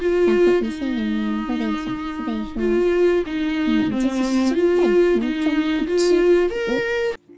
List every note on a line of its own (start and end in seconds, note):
0.00 0.62 F4
0.62 2.58 D#4
2.58 3.23 F4
3.26 3.90 D#4
3.90 4.54 C4
4.54 5.19 F4
5.21 5.87 D#4
5.87 6.50 F4
6.50 7.15 A#4